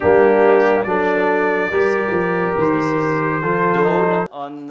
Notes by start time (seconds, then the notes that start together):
0.00 G3 A#3 D4 G4
0.83 F#3 D4 A4 D5
1.70 G3 G4 A#4
2.10 F3
2.57 D#3 C5
3.42 F3 F4 A4
3.83 D#4